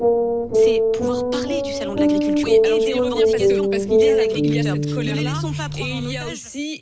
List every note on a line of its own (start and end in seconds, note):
0.00 0.48 A#3
0.51 1.00 A3
1.00 1.46 B3
1.46 1.94 C#4
1.96 2.44 D4
2.46 2.93 A3
2.93 3.14 B3
3.14 3.38 A3
3.38 3.87 G3
3.88 4.34 A3
4.34 5.31 D3